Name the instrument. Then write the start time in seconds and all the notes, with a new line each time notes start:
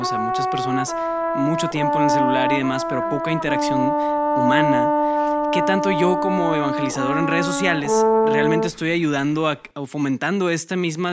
trombone
0.00 F#4
0.87 E4
1.75 D4
2.61 E4
3.45 D4
6.96 C#4
7.84 A3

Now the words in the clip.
O sea, muchas personas mucho tiempo en el celular y demás, pero poca interacción humana, ¿qué tanto yo como evangelizador en redes sociales realmente estoy ayudando o fomentando esta misma